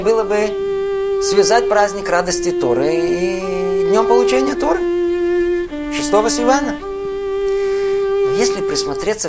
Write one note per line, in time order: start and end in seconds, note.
0.00 2.26 G4
2.28 3.40 F4
3.40 4.53 G4
4.53 5.67 F4
5.70 6.80 D4
6.80 9.06 G4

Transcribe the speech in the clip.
было бы связать праздник радости Торы и днем получения Торы. 6 Сивана. Но если присмотреться